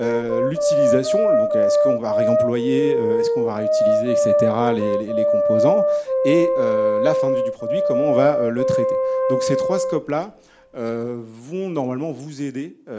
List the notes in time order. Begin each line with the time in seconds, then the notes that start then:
0.00 A#4
0.28 C5
0.54 D5
1.02 D#5
1.50 D5
2.02 D#5
2.53 A#4
3.55 D#5
4.05 D5
4.58 A#4
4.78 C5
5.07 D5
6.05 C5
7.59 D5
8.56 C5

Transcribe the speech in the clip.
L'utilisation, donc est-ce qu'on va réemployer, est-ce qu'on va réutiliser, etc. Les, composants et la fin de vie du produit, comment on va le traiter. Donc, ces trois scopes-là vont normalement vous aider,